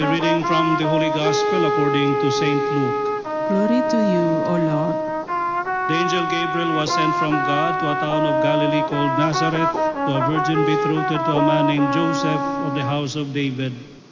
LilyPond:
\new Staff \with { instrumentName = "trombone" } { \time 4/4 \tempo 4 = 148 cis'8 dis'8 f'4 dis'4 gis'4~ | gis'1 | dis'1~ | dis'4 f'4 fis'2~ |
fis'4 f'4 fis'2 | dis'2 e'4 fis'8 e'8 | dis'8 cis'8 dis'16 e'16 fis'8 gis'4 fis'8 e'8 | dis'4 cis'2. | }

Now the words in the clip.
A reading from the Holy Gospel according to Saint Luke. Glory to you, O Lord. The angel Gabriel was sent from God to a town of Galilee called Nazareth to a virgin betrothed to a man named Joseph of the house of David,